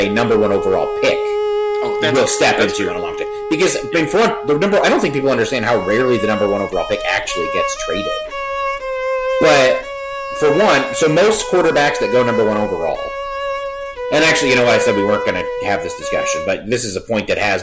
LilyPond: \new Staff \with { instrumentName = "violin" } { \time 4/4 \tempo 4 = 116 gis'1~ | gis'1~ | gis'2. cis''4~ | cis''4 dis''4 cis''4 dis''4 |
cis''4 c''2 cis''4~ | cis''2 b'2~ | b'4 cis''2 b'4~ | b'2. cis''4 | }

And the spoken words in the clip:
a number one overall pick oh, will step into true. in a long time. Because yeah. before the number, I don't think people understand how rarely the number one overall pick actually gets traded. But for one, so most quarterbacks that go number one overall, and actually, you know what I said we weren't going to have this discussion, but this is a point that has